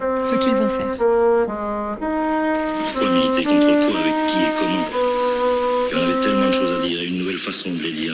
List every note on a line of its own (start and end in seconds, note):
0.00 0.98 C4
0.98 1.46 A#3
1.46 1.95 G#3
2.00 2.94 D#4
2.94 3.43 C4
3.43 3.92 D4
3.92 4.90 D#4
4.91 5.89 B3
5.92 6.89 C4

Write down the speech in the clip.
Ce qu'ils vont faire. Pourquoi militer contre quoi, avec qui et comment? Et on avait tellement de choses à dire, et une nouvelle façon de les dire,